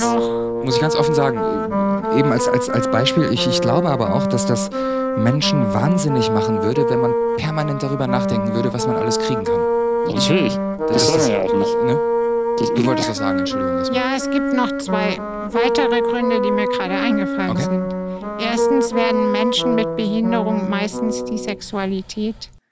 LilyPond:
\new Staff \with { instrumentName = "bassoon" } { \time 4/4 \tempo 4 = 89 ais,4 ais4 a8 g8 a8 b8 | c'4 f4 g4 c'4 | g4 a4 ais4 gis4 | g4 a4 ais4 g4 |
dis4 ais2 dis'8 cis'8 | c'4 cis'4 fis8 gis8 ais4 | b4 cis'4 fis4 gis8 ais8 | b4 e4 fis4 b,4 | }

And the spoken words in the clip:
noch muss ich ganz offen sagen, eben als, als, als Beispiel, ich, ich glaube aber auch, dass das Menschen wahnsinnig machen würde, wenn man permanent darüber nachdenken würde, was man alles kriegen kann. Natürlich. Das, Das soll man ja auch nicht. Ne? Das, Du wolltest was sagen, Entschuldigung. Jasmin. Ja, es gibt noch zwei weitere Gründe, die mir gerade eingefallen Okay. sind. Erstens werden Menschen mit Behinderung meistens die Sexualität